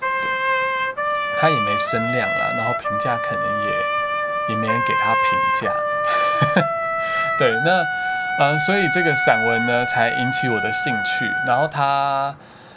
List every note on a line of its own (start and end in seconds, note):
0.01 0.95 C5
0.96 1.86 D5
1.86 2.80 E5
2.83 4.67 D5
4.67 5.61 C5
5.63 6.57 D5
6.58 7.50 E5
7.50 11.71 F#5